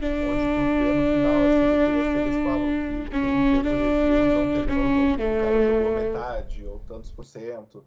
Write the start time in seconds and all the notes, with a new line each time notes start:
0.00 D4
3.12 C#4
3.63 D4
4.68 C#4
5.18 A3